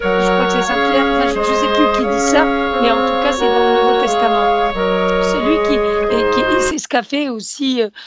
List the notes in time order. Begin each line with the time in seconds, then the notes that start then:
0.00 F#3 A#4 C#5 F#5
0.66 C#4 G#4 F5
1.34 G#3 C5 D#5
2.01 C#4 C#5 F5
2.71 C4
3.37 A#3 F#4 F#5
4.04 G#3 G#4 F5
4.73 F#3 A#4 D#5
5.40 G#3 G#4
6.08 G#2 C5
6.43 F#4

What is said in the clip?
je crois que c'est Saint-Pierre, enfin, je ne sais plus qui dit ça, mais en tout cas, c'est dans le Nouveau Testament celui qui, et qui c'est ce qu'a fait aussi euh,